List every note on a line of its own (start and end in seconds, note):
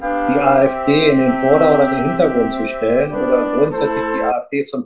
0.00 0.62 B3
0.00 0.61 D4
0.00 3.70 G4
0.00 0.60 F5
0.60 3.08 C4
0.60 1.24 C4
0.60 3.07 E5
1.25 2.48 C3
2.48 3.10 C4
3.09 3.71 B3
3.09 3.72 D4
3.09 3.70 D5
3.70 4.32 A3
3.70 4.32 E4
3.70 4.32 A4
3.70 4.32 C5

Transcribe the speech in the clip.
die AfD in den Vorder- oder den Hintergrund zu stellen oder grundsätzlich die AfD zum